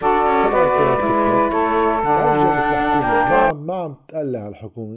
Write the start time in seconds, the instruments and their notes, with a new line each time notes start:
0.01 cello D4, saxophone F#4 A4, flute D5
0.26 cello C#4
0.51 cello B3, saxophone B4
0.73 cello A3
0.97 cello G#3, saxophone E4
1.49 cello A3, saxophone A4, flute C#5
2.02 cello D3, saxophone D4, flute F#5
2.53 cello D4
3.02 cello A#3, saxophone A#4, flute G5
3.27 cello A3, saxophone C5